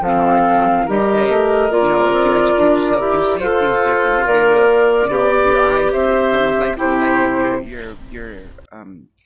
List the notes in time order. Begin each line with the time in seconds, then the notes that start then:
0.00 F3 C4 A4 F5
0.85 G3 G4 A#4 D#5
1.28 A3
1.70 A#3 F4 D5
2.11 C4
2.57 D4
2.98 E4 G4
3.39 F4 A4 C5
4.24 A#3 A#4 D5
5.08 B3 G4 D5
5.92 C4 C5 E5
6.76 C3 E4 G4 C5